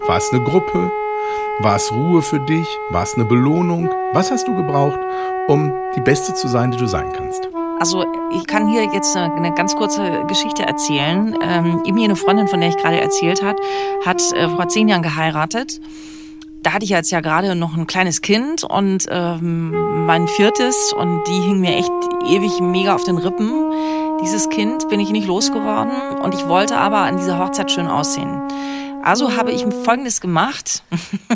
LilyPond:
\new Staff \with { instrumentName = "saxophone" } { \time 4/4 \tempo 4 = 64 gis'1 | fis'1 | e'4 d'2. | e'4 g'2 f'4 |
dis'1~ | dis'4 gis'2 f'4~ | f'4 dis'2 cis'4~ | cis'2. b4 | }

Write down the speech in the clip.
War es eine Gruppe? War es Ruhe für dich? War es eine Belohnung? Was hast du gebraucht, um die Beste zu sein, die du sein kannst? Also ich kann hier jetzt eine, eine ganz kurze Geschichte erzählen. Ähm, Emi, eine Freundin, von der ich gerade erzählt hat, hat äh, vor zehn Jahren geheiratet. Da hatte ich jetzt ja gerade noch ein kleines Kind und ähm, mein viertes und die hing mir echt ewig mega auf den Rippen. Dieses Kind bin ich nicht losgeworden und ich wollte aber an dieser Hochzeit schön aussehen. Also habe ich Folgendes gemacht.